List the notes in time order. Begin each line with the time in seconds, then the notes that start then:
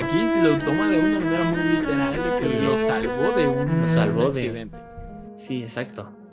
0.00 E4
0.59 D#4
1.23 E4
1.53 D#4
1.83 C#4
2.16 B3
2.42 A3
3.05 B3
3.66 E3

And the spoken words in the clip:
aquí lo toma de una manera muy literal de que lo salvó de un, lo salvó de accidente. Sí, exacto.